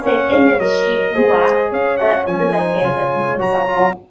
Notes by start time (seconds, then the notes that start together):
0.00 A#3 C#4 C#5 F#5
0.30 G#3 F5
0.58 F#3 A#4 D#5
1.13 G#3 G#4 C5
1.69 C#4 C#5 F5
1.96 F#4 F#5
2.26 F3 C#4 G#5
2.55 D#4 C5
2.81 C#3 F4 C#5
3.38 F#3 F#4 A#5
3.67 F4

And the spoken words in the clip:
c'est énergie noire euh, de laquelle nous ne savons